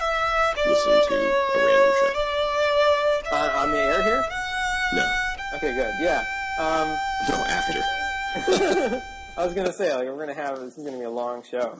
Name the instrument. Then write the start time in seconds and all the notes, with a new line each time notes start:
violin
0.00 E5
0.56 D5
1.09 C#5
2.14 D5
3.24 E5
4.30 F#5
5.37 G5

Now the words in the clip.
listen to a random show. Uh, on the air here. No, Okay, good. Yeah. Um, no, after. I was gonna say like we're gonna have this is gonna be a long show.